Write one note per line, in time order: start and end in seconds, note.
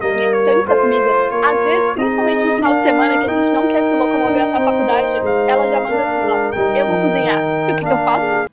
0.00 0.66 G3
0.00 0.66 A#3
0.00 0.65 A#4
0.00 0.33 D#5
0.33 0.65 C#5
0.65 1.31 A3
0.65 1.96 F4
0.65 1.30 C5
1.30 1.96 A#3
1.30 1.96 A#4
1.30 1.96 C#5
1.96 2.60 C4
1.96 2.61 D#4
1.96 2.62 G#4
1.96 2.63 D#5
2.60 3.25 D4
2.60 3.26 D4
2.60 4.56 A#4
2.60 3.28 F5
3.27 4.24 D#4
3.27 5.88 D#4
3.27 5.23 G5
4.26 4.56 D4
4.56 4.88 C4
4.56 5.86 C5
4.88 5.21 A#3
5.21 5.87 G#3
5.21 6.51 F5
5.88 6.21 A#3
5.88 6.54 D4
5.88 8.17 A#4
6.21 6.53 G#3
6.51 6.87 G3
6.51 7.80 D#4
6.51 7.82 G5
6.87 7.19 F3
7.19 7.82 D#3
7.80 8.47 A#3
7.80 8.46 D4
7.80 8.47 F5
8.17 8.47 G#4